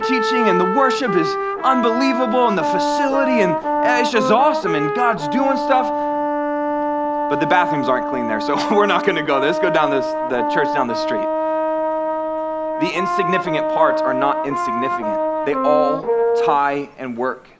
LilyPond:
\new Staff \with { instrumentName = "trombone" } { \time 4/4 \tempo 4 = 116 a'2 g'4 e'4~ | e'4 d'4 dis'4 d'4 | c'8 dis'8 gis'4 d'2~ | d'1~ |
d'2 dis'2 | d'4 dis'2.~ | dis'4 f'4 dis'2 | f'4 dis'4 c'4 ais4 | }